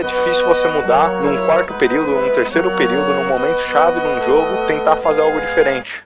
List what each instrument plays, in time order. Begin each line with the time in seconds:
0.00 trombone B3, bassoon B3, oboe F#4, violin D#5
0.84 bassoon F#3, trombone A#3, violin C#5
1.26 oboe E4
1.66 bassoon G#3, trombone B3, oboe D#4, violin B4
2.10 oboe B3, trombone E4
2.49 bassoon F#3, trombone A#3, oboe F#4, violin C#5
3.35 bassoon B3, trombone B3, violin D#5
4.18 bassoon A3
5.02 bassoon G#3, oboe G#4, violin F5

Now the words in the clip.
É difícil você mudar num quarto período, num terceiro período, num momento chave num jogo, tentar fazer algo diferente.